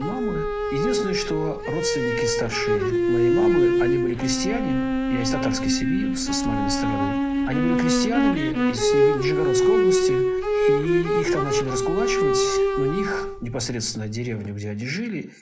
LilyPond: \new Staff \with { instrumentName = "viola" } { \time 4/4 \tempo 4 = 144 gis'1 | ais'2 gis'8. fis'16 f'4~ | f'2 c'2~ | c'2. cis'4~ |
cis'2 b4. cis'8 | dis'8 b8 gis'4 fis'2~ | fis'4 gis'4 f'8 gis'8 f'16 g'16 gis'8 | g'1 | }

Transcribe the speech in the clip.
мамы. Единственное, что родственники старшие моей мамы, они были крестьяне. Я из татарской семьи, с, маминой стороны. Они были крестьянами из Ниж- Нижегородской области. И их там начали раскулачивать. Но них непосредственно деревню, где они жили.